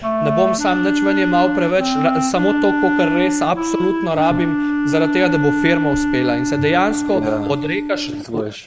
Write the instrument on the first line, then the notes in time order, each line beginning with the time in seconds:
clarinet
0.02 A3
0.58 D4
1.76 C4
2.33 D4
3.53 E4
4.12 D4